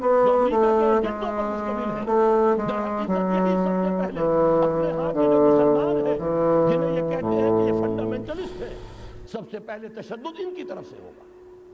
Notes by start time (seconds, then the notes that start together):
0.00 B3
0.50 A3
1.02 G#3
2.05 A3
2.56 G#3
3.07 F#3
4.14 E3
5.13 D3
6.18 E3
7.19 A2